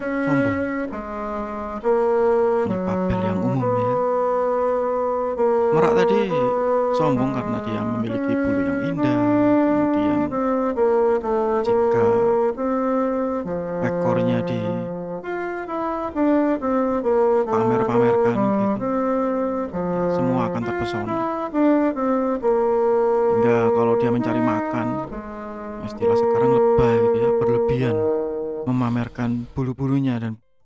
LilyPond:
\new Staff \with { instrumentName = "bassoon" } { \time 4/4 \tempo 4 = 67 cis'4 gis4 ais4 fis4 | b2 ais4 b4 | gis4 cis'4 d'4. c'8 | ais8 a8 ais4 c'4 f4~ |
f4 f'8 e'8 d'8 c'8 ais8 a8 | ais8 g8 c'4 f4 f'8 e'8 | d'8 c'8 ais2 dis'4 | gis4 ais2 dis4 | }